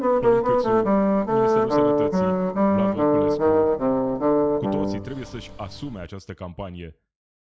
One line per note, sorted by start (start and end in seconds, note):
0.00 0.21 B3
0.21 0.42 A#3
0.42 0.63 B3
0.63 0.84 A3
0.84 1.25 G3
1.25 1.67 A3
1.68 2.10 D3
2.11 2.53 F#3
2.54 2.95 G3
2.95 3.37 D3
3.38 3.77 D#3
3.77 4.19 C3
4.19 4.60 D3
4.60 5.02 G2